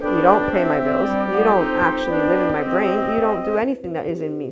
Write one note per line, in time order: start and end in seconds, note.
0.00 0.51 B3
0.00 0.79 D4
0.00 3.57 G4
0.00 0.52 D5
0.51 1.02 C4
0.51 1.03 E5
0.79 1.29 C4
1.03 1.57 G3
1.03 1.54 D5
1.29 1.54 B3
1.54 2.04 C4
1.54 2.05 D#4
1.54 2.06 C5
2.04 2.54 B3
2.04 2.55 D4
2.04 2.58 D5
2.54 3.57 C4
2.54 3.57 D#5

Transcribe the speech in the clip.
You don't pay my bills. You don't actually live in my brain. You don't do anything that is in me.